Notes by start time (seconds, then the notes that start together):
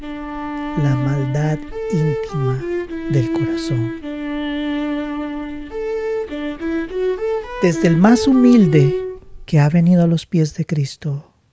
0.00 D4
1.71 A4
2.28 G4
2.59 F4
2.88 E4
4.01 D4
5.70 A4
6.29 D4
6.59 E4
6.89 F#4
7.17 A4
7.43 B4
7.72 E4
8.03 A4
8.32 G4
8.59 F#4